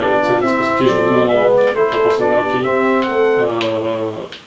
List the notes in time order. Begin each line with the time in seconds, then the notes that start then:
0.00 B3 D4 G4 D5
0.22 F4
0.40 C4 E4 E5
0.86 F#3 A4 D5
1.28 G#3 B3 B4 E5
1.56 D5
1.73 A3 E4 A4 C5
2.17 B3 D4 D5
2.41 G4
2.63 C4 E5
3.02 A3 A4 F#5